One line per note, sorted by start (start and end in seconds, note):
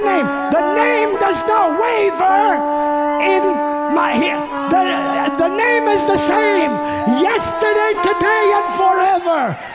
0.02 0.56 C#4
0.56 1.12 D4
1.14 2.26 E4
2.26 4.50 D4
4.50 5.63 C#4
5.63 7.33 D4
7.36 7.92 E4
7.96 9.06 F4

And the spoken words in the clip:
name. The name does not waver in my here. The, the name is the same yesterday, today, and forever.